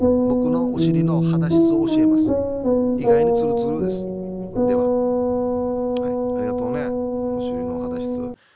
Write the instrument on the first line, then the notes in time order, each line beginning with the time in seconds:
tuba
0.00 B3
0.75 E3
1.49 E4
1.86 D#4
2.27 C#4
2.63 B3
3.03 A#3
3.78 F#3
4.55 B3